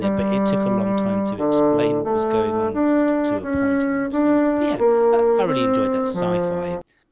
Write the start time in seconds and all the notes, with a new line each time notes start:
0.00 G3
1.36 D3
2.03 A3
2.73 D4
3.42 C#4
4.12 D4
4.78 A#3
5.45 C4
6.13 F3